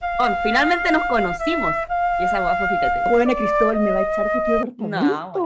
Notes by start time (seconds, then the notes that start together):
0.01 F5
1.38 E5
1.88 F5
3.25 D5
3.71 D#5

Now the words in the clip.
Bueno, finalmente nos conocimos. Y esa hueá fue fíjate. Buena Cristóbal, me va a echar de tu departamento No, bueno.